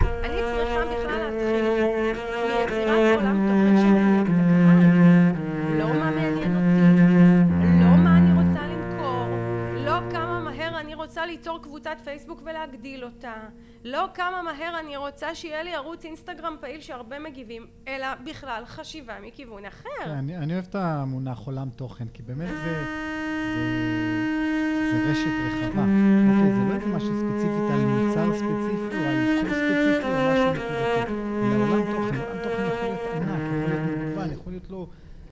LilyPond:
\new Staff \with { instrumentName = "cello" } { \time 4/4 \tempo 4 = 56 ais4 a4 ais8 a8 g4 | f4 dis4 f4 f,4 | ais,2 ais2~ | ais1~ |
ais1~ | ais4 dis'2. | g4 gis2 dis'8 d'8 | c'8 ais8 gis4 ais4 dis4 | }